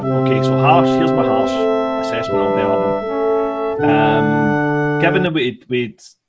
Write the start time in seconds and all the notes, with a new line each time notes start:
0.00 C3 C4 G4 E5
0.75 C4
1.14 B3
1.51 A3 A4
2.27 G3 D4 B4
3.00 A3 C#4 A4
3.77 D3 D4 F#5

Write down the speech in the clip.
Okay, so harsh. Here's my harsh assessment of the album. Um, given that we'd, we'd